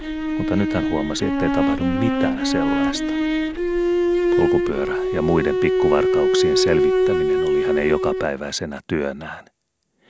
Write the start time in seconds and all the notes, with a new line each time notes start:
0.00 D#4
1.19 C#4
1.78 C4
2.38 C#4
2.94 D#4
3.56 F4
4.72 F#4